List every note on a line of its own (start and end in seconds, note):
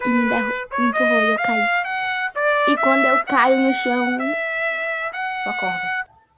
0.00 0.68 B4
0.71 0.92 C#5
0.92 1.37 D#5
1.37 1.84 F5
1.84 2.30 F#5
2.35 2.77 D5
2.77 3.23 E5
3.26 4.19 F#5
4.19 5.12 E5
5.12 6.05 F#5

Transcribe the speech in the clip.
e me, derru- me empurrou e eu caí. E quando eu caio no chão, Tu acorda.